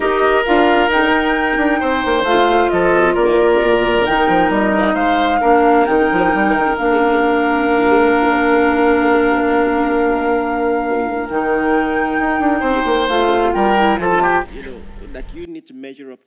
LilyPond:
<<
  \new Staff \with { instrumentName = "flute" } { \time 4/4 \tempo 4 = 133 dis''4 f''4 g''2~ | g''4 f''4 dis''4 d''4~ | d''4 g''4 dis''4 f''4~ | f''4 g''2 f''4~ |
f''1~ | f''1~ | f''4 g''2.~ | g''4 f''4 g''4 a''4 | }
  \new Staff \with { instrumentName = "oboe" } { \time 4/4 ais'1 | c''2 a'4 ais'4~ | ais'2. c''4 | ais'1~ |
ais'1~ | ais'1~ | ais'1 | c''2 ais'4 a'8 g'8 | }
  \new Staff \with { instrumentName = "clarinet" } { \time 4/4 g'4 f'4 dis'2~ | dis'4 f'2.~ | f'4 dis'2. | d'4 dis'2 d'4~ |
d'1~ | d'1~ | d'4 dis'2.~ | dis'4 f'4. e'8 f'4 | }
  \new Staff \with { instrumentName = "bassoon" } { \time 4/4 dis'4 d'4 dis'4. d'8 | c'8 ais8 a4 f4 ais4 | ais,4 dis8 f8 g4 gis4 | ais4 dis8 f8 g8 dis8 ais4~ |
ais1~ | ais1~ | ais4 dis2 dis'8 d'8 | c'8 ais8 a4 g4 f4 | }
>>